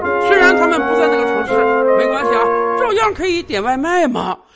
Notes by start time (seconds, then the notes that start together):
0.00 C#4 F4 G#4 F5
0.39 C4 D#4
0.73 A#3 C#4 A#4 F#5
1.46 A3 C4 C5 F5
1.86 D#5
2.18 A#3 F4 A#4 C#5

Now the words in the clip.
虽然他们不在那个城市，没关系啊，照样可以点外卖嘛。